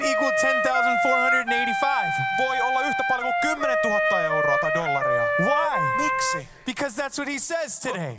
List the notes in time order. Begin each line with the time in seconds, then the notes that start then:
0.00 D#5
0.73 F5
1.46 G5
3.20 F5
3.59 D#5
4.29 D5
4.63 D#5
4.85 F5
5.00 D5
5.72 C5